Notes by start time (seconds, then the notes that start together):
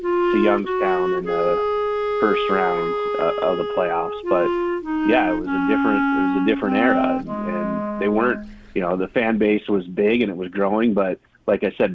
0.00 F4
0.62 F#4
1.23 G#4
4.23 F4
4.82 D#4
5.42 C#4
6.62 C4
7.23 G#3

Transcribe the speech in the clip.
to Youngstown in the first round uh, of the playoffs, but yeah, it was a different it was a different era, and, and they weren't. You know, the fan base was big and it was growing, but like I said